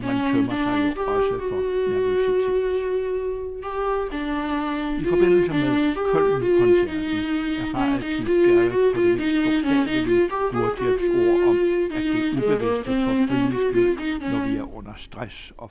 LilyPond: \new Staff \with { instrumentName = "viola" } { \time 4/4 \tempo 4 = 131 cis'4 d'4 g'4 fis'4~ | fis'1 | g'4 d'2 f'4 | d'4 g'4 f'4 dis'4~ |
dis'4 cis'8 dis'8 f'4 fis'8 f'8 | dis'4 cis'8 dis'8 f'8 g'8 gis'8 fis'8 | f'2 dis'4 gis8 ais8 | c'4 cis'8 fis'8 f'8 dis'8 cis'4 | }